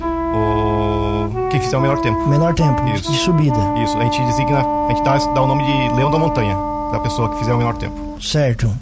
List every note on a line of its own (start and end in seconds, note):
0.00 1.29 E4
1.30 1.73 F#4
1.73 2.56 E4
2.56 2.99 D4
3.01 3.44 E4
3.44 8.19 D4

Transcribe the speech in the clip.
O... Quem fizer o menor tempo. Menor tempo Isso. de subida. Isso. A gente designa, a gente dá, dá o nome de Leão da Montanha da pessoa que fizer o menor tempo. Certo.